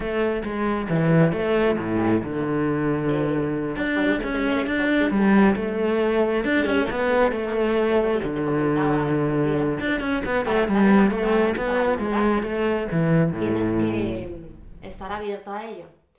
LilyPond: \new Staff \with { instrumentName = "cello" } { \time 4/4 \tempo 4 = 135 a4 gis4 e4 a4 | a,4 d2.~ | d8 d'4 cis'4 d'4 g8~ | g8 a2 d'8 cis'8 b8~ |
b8 a2 d4.~ | d2 d'8 cis'8 b8 a8 | g4 a4 b4 gis4 | a4 e4 a,2 | }